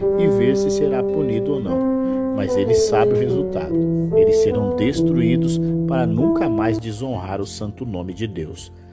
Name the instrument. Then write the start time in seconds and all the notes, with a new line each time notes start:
tuba
0.00 G3
1.66 C4
2.47 B3
2.66 A3
2.86 G#3
3.28 F#3
3.69 E3
4.11 A3
4.50 B3
4.94 E3
6.20 E4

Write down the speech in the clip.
e ver se será punido ou não. Mas ele sabe o resultado. Eles serão destruídos para nunca mais desonrar o santo nome de Deus.